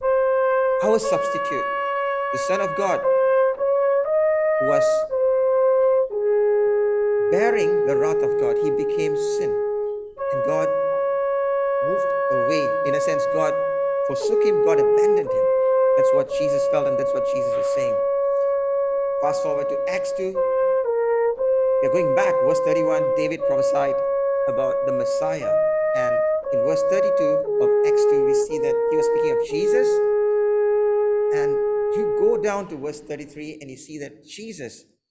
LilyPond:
\new Staff \with { instrumentName = "horn" } { \time 4/4 \tempo 4 = 59 c''4 cis''2 c''8 cis''8 | dis''4 c''4 gis'2~ | gis'2 cis''2~ | cis''2 gis'4 c''4 |
cis''1 | c''8 ais'8 c''2 cis''4~ | cis''4 dis''4 cis''4 gis'4 | ais'4 gis'2. | }